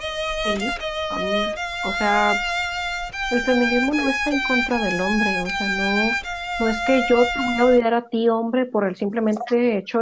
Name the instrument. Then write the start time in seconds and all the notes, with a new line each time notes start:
violin
0.00 D#5
0.59 F5
0.79 D#5
1.55 F5
3.12 G5
3.92 G#5
4.30 G5
4.70 G#5
5.45 G5
6.23 F5